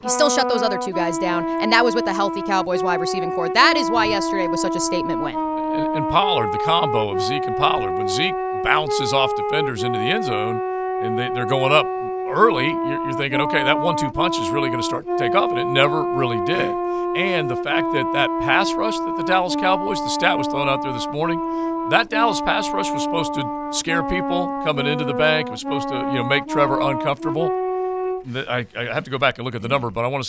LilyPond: \new Staff \with { instrumentName = "saxophone" } { \time 4/4 \tempo 4 = 68 b4 e'2 fis'4 | e'2 dis'4 gis'4 | fis'2 gis'4 fis'4~ | fis'2 e'4 d'4 |
e'4 f'2. | e'2 d'2 | e'4 d'2 cis'4 | b4 cis'4 dis'8. e'16 fis'4 | }